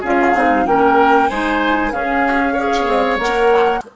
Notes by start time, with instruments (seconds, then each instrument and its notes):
0.00 bassoon C#4, clarinet F4, oboe G#4, flute F5
0.34 bassoon C4, clarinet D#4
0.65 bassoon A#3, clarinet C#4, oboe A#4, flute G5
1.29 bassoon G#3, clarinet D#4, oboe C5, flute G#5
1.91 bassoon C#4, clarinet C#4, oboe G#4, flute F5
2.53 clarinet G#4, oboe C#5
2.87 bassoon C4
3.18 bassoon A#3, clarinet A#4, flute F#5